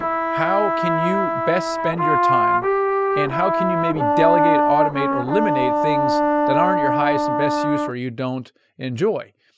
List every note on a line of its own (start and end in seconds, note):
0.00 1.96 E4
1.98 2.62 F4
2.62 3.28 G4
3.29 3.95 E4
3.97 4.93 D4
4.93 5.26 C#4
5.29 7.91 D4